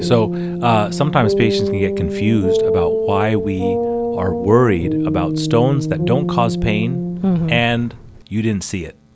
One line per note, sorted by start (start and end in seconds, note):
0.00 1.20 F3
1.21 2.41 G3
2.41 3.58 A3
3.58 4.78 A#3
4.81 5.98 D#3
5.98 7.18 F3